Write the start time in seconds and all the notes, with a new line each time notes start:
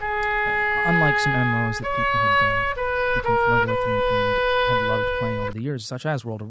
0.00 G#4
1.83 C#5
2.76 B4
3.23 A#4
3.66 B4